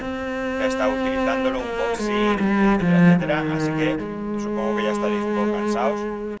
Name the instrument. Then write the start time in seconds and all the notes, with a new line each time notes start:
cello
0.00 C4
1.59 A#3
1.98 G#3
2.39 G3
2.80 F3
3.19 D#3
3.98 G#3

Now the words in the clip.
que ha estado utilizándolo, unboxing, etcétera, etcétera, así que supongo que ya estaréis un poco cansados.